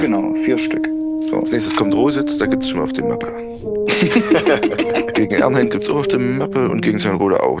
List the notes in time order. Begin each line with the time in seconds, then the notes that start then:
0.00 D#4
1.80 D4
2.44 C4
2.99 A#3
3.64 G#3
4.81 A#3
5.42 G#3
6.01 G3
6.61 F3